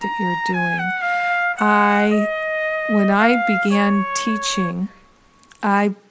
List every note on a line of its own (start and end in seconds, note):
0.00 0.53 A#5
0.53 0.78 G#5
0.78 1.01 F#5
1.01 1.54 F5
1.56 2.09 F#5
2.10 3.16 D#5
3.18 3.70 F5
3.70 4.76 C#5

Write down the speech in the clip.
that you're doing. I when I began teaching, I